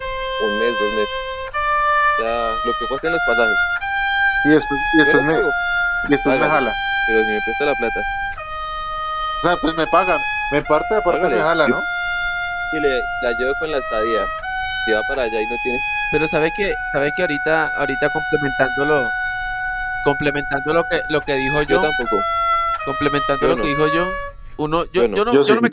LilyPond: \new Staff \with { instrumentName = "oboe" } { \time 4/4 \tempo 4 = 79 c''2 d''4 dis''4 | f''4 g''4 gis''4 f''4 | g''2. dis''4~ | dis''4 gis''4 f''2~ |
f''2 dis''4 fis''4 | gis''2 fis''2~ | fis''1 | gis''8 fis''8 e''4 dis''4 cis''4 | }